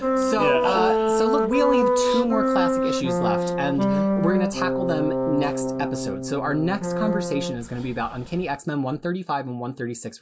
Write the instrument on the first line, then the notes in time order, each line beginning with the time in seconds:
bassoon
0.00 C4
0.37 B3
0.72 A3
1.49 B3
2.28 C4
3.02 F3
3.76 G3
4.52 C3
6.80 F3